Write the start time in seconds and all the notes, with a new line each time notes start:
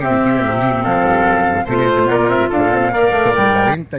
0.00 C4 G4 E5
0.44 C3
0.83 F3 A4 F5
1.64 A3 F4 C5
2.09 A#3 A#4 D5
2.28 C4 E5
2.49 D4 A4 F5
2.71 C4
2.91 A#3 A#4 D5
3.11 A3
3.35 G3 G5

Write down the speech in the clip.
emitido en Lima, eh, los fines de semana, los programas sobre la venta